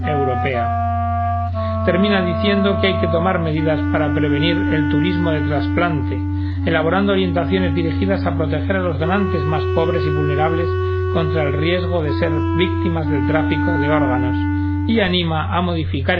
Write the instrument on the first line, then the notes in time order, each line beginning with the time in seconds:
clarinet
0.00 B3
0.51 A#3
1.52 A3
3.53 D4
6.53 C#4
8.99 F#4
12.04 E4
13.01 D4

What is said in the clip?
Europea. termina diciendo que hay que tomar medidas para prevenir el turismo de trasplante, elaborando orientaciones dirigidas a proteger a los donantes más pobres y vulnerables contra el riesgo de ser víctimas del tráfico de órganos, y anima a modificar